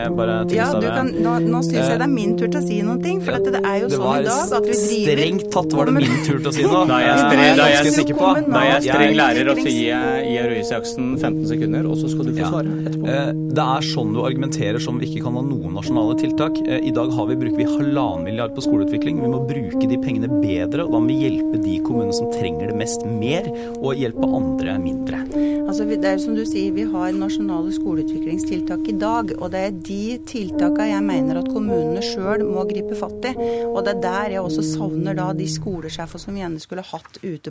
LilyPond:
\new Staff \with { instrumentName = "tuba" } { \time 4/4 \tempo 4 = 54 f4 e4 f4 g4 | gis4 dis4 dis'4 d'4 | dis'4 ais4 dis2~ | dis2~ dis16 dis'4. d'16~ |
d'16 cis'8 d'8 ais8 c'8 d'8 dis'4 ais16~ | ais4.~ ais16 c'4 d'4 dis'16~ | dis'2.~ dis'8 d'8 | c'8 ais8 gis4 ais4 dis4 | }